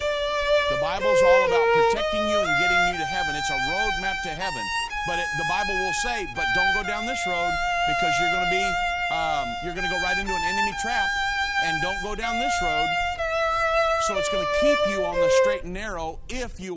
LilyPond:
\new Staff \with { instrumentName = "violin" } { \time 4/4 \tempo 4 = 123 d''2 c''4 ais'4 | dis''4 f''4 g''2~ | g''4 ais''4 gis''2~ | gis''4 g''4 f''2~ |
f''1 | g''4 a''4 g''2~ | g''4 f''2 e''4~ | e''4 d''2 c''4 | }